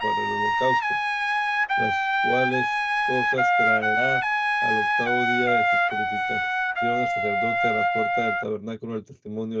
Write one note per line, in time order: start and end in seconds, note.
0.00 0.81 A#5
0.81 1.66 G#5
1.69 2.50 G5
2.50 3.35 G#5
3.37 3.79 F5
3.81 4.22 F#5
4.22 5.06 G#5
5.06 5.47 F#5
5.47 5.89 F5
5.90 6.74 F#5
6.75 8.44 F5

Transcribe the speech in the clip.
para el holocausto, las cuales cosas traerá al octavo día de su purificación el sacerdote a la puerta del tabernáculo del testimonio